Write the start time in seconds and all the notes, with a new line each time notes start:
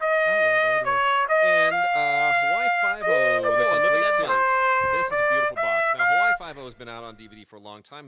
0.00 D#5
0.84 C#5
1.28 D#5
1.70 F5
3.00 D#5
3.43 D5
4.27 C5
5.10 D5
5.56 E5
5.97 F5